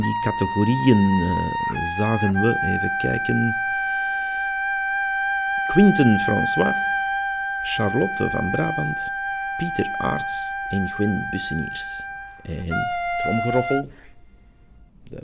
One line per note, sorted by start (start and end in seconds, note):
0.00 1.73 A#5
1.74 2.31 G#5
2.33 12.70 G5
12.70 13.85 F5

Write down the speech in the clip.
die categorieën uh, zagen we, even kijken, Quinten François, Charlotte van Brabant, Pieter Aarts en Gwen Busseniers. En tromgeroffel, de